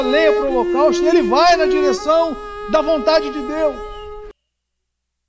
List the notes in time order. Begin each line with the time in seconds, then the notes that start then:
0.00 G#4
0.48 F4
1.50 F#4
1.96 G#4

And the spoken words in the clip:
lenha para o holocausto, e ele vai na direção da vontade de Deus.